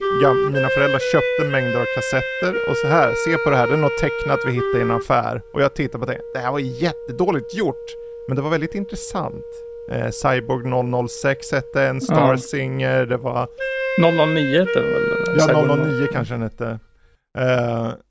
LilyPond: \new Staff \with { instrumentName = "clarinet" } { \time 4/4 \tempo 4 = 119 g'4 c''4 b'4 c''4~ | c''4 ais'2.~ | ais'4 g'4 ais'2~ | ais'1~ |
ais'1~ | ais'1~ | ais'2. c''4~ | c''4 ais'2. | }